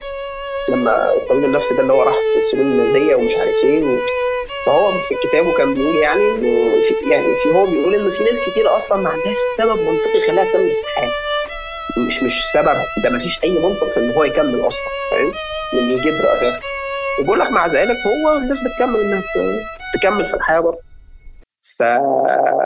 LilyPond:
\new Staff \with { instrumentName = "violin" } { \time 4/4 \tempo 4 = 94 cis''2 b'4 a'4 | gis'4 a'4 b'4 cis''4 | b'4 cis''8 b'8 a'4 b'4 | cis''2 b'4 a'4~ |
a'4 d''4 e''2~ | e''4 d''2 cis''4 | dis''4 e''4 cis''4 fis''4~ | fis''4 e''2 fis''4 | }